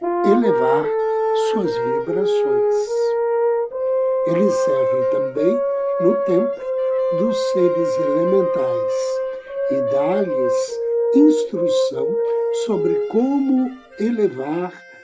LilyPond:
\new Staff \with { instrumentName = "horn" } { \time 4/4 \tempo 4 = 146 f'4 ais'4 a'2 | ais'4 gis'2 ais'4~ | ais'4 c''2.~ | c''4 cis''2. |
c''1~ | c''2. cis''4~ | cis''4 c''4 ais'2 | c''4 ais'2 gis'4 | }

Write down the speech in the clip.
elevar suas vibrações. Ele serve também no templo dos seres elementais e dá-lhes instrução sobre como elevar